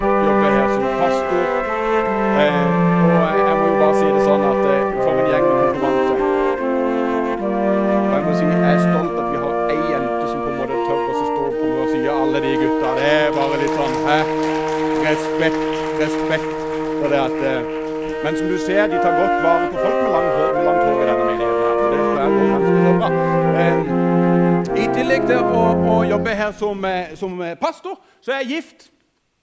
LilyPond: <<
  \new Staff \with { instrumentName = "flute" } { \time 4/4 \tempo 4 = 73 d''4 e''2 d''4~ | d''2 dis''8 d''8 c''4~ | c''4 d''4 dis''4 d''4~ | d''4 ais''4 g''2~ |
g''1~ | g''2. f''4 | dis''4 f''8 dis''8 d''4 ais'4 | c''8 ais'8 gis'4 g'8 f'4. | }
  \new Staff \with { instrumentName = "horn" } { \time 4/4 b'4 c''2. | b'2 c''4 g'4 | f'1~ | f'4 ais'2.~ |
ais'1~ | ais'1 | c''2 ais'4 g'4 | c'4 f'4 e'4 c'4 | }
  \new Staff \with { instrumentName = "saxophone" } { \time 4/4 g'2 a'2 | g'2~ g'8 f'8 dis'8 d'8 | c'4 ais4 a4 ais4~ | ais4 f'8 d'8 dis'2~ |
dis'1~ | dis'2. f'4 | g'4 f'2 e'8 f'8 | g'4 c'4 ais8 gis4. | }
  \new Staff \with { instrumentName = "cello" } { \time 4/4 g4 c'8 b8 a8 g8 f4 | g2 c4 c'8 ais8 | a4 g4 f4 ais4~ | ais2 dis'2 |
dis1~ | dis2 dis'4 d'4 | c'8 ais8 a4 ais8 gis8 g8 f8 | e4 f4 c4 f,4 | }
>>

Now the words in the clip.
jobber her som pastor. Og jeg må jo bare si det sånn at for en gjeng med konfirmanter. Og jeg må si, jeg er stolt at vi har ei jente som på en måte tør å stå på sida av alle de gutta. Det er bare litt sånn hæ? Respekt, respekt for det at eh, Men som du ser, de tar godt vare på folk med, lang hår, med langt hår i denne menigheten. her, Så det skal gå ganske så bra. Eh, I tillegg til å, å jobbe her som, eh, som pastor, så er jeg gift.